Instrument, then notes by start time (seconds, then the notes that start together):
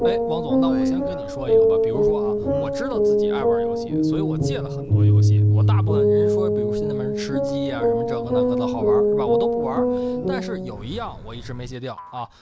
tuba
0.00 A#3
0.49 C4
0.97 C#4
1.46 A3
1.93 G#3
2.45 C#4
2.92 G#3
3.41 A#3
3.89 D#3
4.39 C#3
4.89 G#2
5.87 G#3
7.32 C#4
7.80 A#3
8.29 B3
8.80 G#3
9.26 A#3
9.74 B3
10.22 F#3